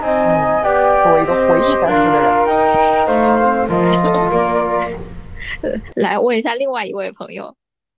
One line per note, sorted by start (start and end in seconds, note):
0.00 0.63 C4
0.00 0.61 D#4
0.00 0.63 D#5
0.00 0.62 G#5
0.62 1.23 B3
0.62 1.86 G4
0.62 1.24 D5
0.62 1.23 G5
1.23 1.85 C4
1.23 1.87 C5
1.23 1.86 D#5
1.85 2.46 D4
1.85 2.48 F4
1.85 3.06 A#4
1.85 2.45 F5
2.45 3.07 D#4
2.45 3.40 D#4
2.45 3.06 G5
3.06 3.68 A3
3.06 3.67 C5
3.06 3.67 F5
3.42 3.69 C4
3.68 4.30 F3
3.68 4.91 F4
3.68 3.98 A#4
3.68 4.30 D#5
4.02 4.29 A4
4.29 4.92 A#3
4.29 4.91 A#4
4.29 4.92 D5